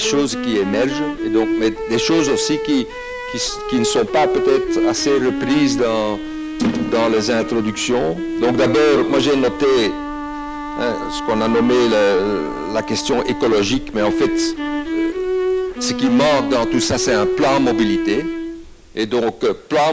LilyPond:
\new Staff \with { instrumentName = "viola" } { \time 4/4 \tempo 4 = 103 a8 b8 cis'8 d'8 e'4 a'4~ | a'4 b'4 gis'4 fis'4 | e'8 dis'8 cis'4 dis'2~ | dis'2 e'2 |
d'1~ | d'1 | e'4 d'8 e'8 fis'4 b4 | cis'8 e'8 fis'4 e'2 | }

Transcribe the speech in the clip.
choses qui émergent, et donc, mais des choses aussi qui, qui, ne sont pas peut-être assez reprises dans, dans les introductions. Donc d'abord, moi j'ai noté hein, ce qu'on a nommé la, question écologique, mais en fait, euh, ce qui manque dans tout ça, c'est un plan mobilité. Et donc, euh, plan